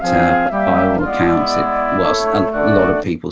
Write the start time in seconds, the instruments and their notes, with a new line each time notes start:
0.00 bassoon F3, clarinet C4, oboe G#4, flute F5
0.49 bassoon G3, clarinet A#3, oboe G4, flute E5
0.98 bassoon G#3, clarinet B3, oboe F4
1.04 flute D5
1.26 oboe E4
2.00 bassoon A3, clarinet A3, flute C#5
2.52 bassoon D3, oboe F#4, flute D5